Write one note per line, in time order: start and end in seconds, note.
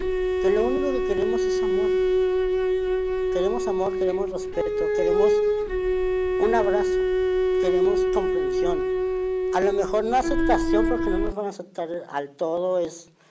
0.00 4.52 F#4
4.53 5.67 G#4
5.67 10.20 F#4
10.21 11.32 E4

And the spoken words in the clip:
que lo único que queremos es amor. Queremos amor, queremos respeto, queremos un abrazo, queremos comprensión. A lo mejor no aceptación porque no nos van a aceptar al todo, es,